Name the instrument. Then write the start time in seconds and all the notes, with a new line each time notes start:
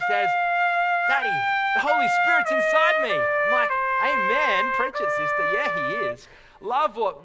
trumpet
0.00 F5
1.21 G5
1.86 F5
2.45 D#5
3.08 D5
3.69 C5
4.93 D5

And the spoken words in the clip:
says, Daddy, the Holy Spirit's inside me. I'm like, Amen. Preach it, sister. Yeah, he is. Love what,